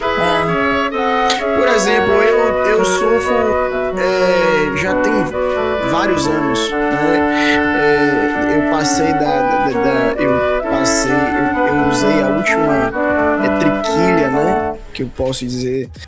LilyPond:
<<
  \new Staff \with { instrumentName = "flute" } { \time 4/4 \tempo 4 = 130 e''2 fis''4 e''4 | fis''8 e''8 dis''4 cis''4 dis''4 | e''8 cis''2 b'4 d''8~ | d''4. cis''4 fis''4.~ |
fis''2~ fis''8 e''8 fis''4 | g''4 fis''8 e''8 d''4 e''4 | fis''2 e''2 | d''4 e''2 fis''4 | }
  \new Staff \with { instrumentName = "oboe" } { \time 4/4 b'4 cis''4 dis''4 cis''4~ | cis''4. b'8 ais'8 cis''4 b'8~ | b'8 ais'2 fis'4 b'8~ | b'4. a'2~ a'8~ |
a'1 | b'4 cis''4 b'4 a'4~ | a'4 b'2 a'8 g'8 | fis'4 b'4 a'2 | }
  \new Staff \with { instrumentName = "clarinet" } { \time 4/4 gis'2 a'4 gis'4 | fis'1~ | fis'2~ fis'8 d'4 fis'8~ | fis'8 e'2 d'4.~ |
d'1~ | d'4 cis'4 fis'4 e'4 | d'2. cis'4 | d'2 cis'4 a4 | }
  \new Staff \with { instrumentName = "bassoon" } { \time 4/4 e'8 dis'8 cis'4 c'4 cis'8 b8 | ais4 b4 fis8 ais8 b4 | b,8 fis2 b,4 b8 | a8 gis4 a4 d4.~ |
d2 d'4 cis'4 | b4 ais4 b4 cis'4 | d'8 cis'8 b8 a8 g4 a4 | b8 a8 g4 a4 d4 | }
>>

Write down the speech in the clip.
É. Por exemplo, eu, eu surfo é, já tem vários anos, né? É, eu passei da, da, da, eu passei, eu, eu usei a última é, triquilha, né? Que eu posso dizer,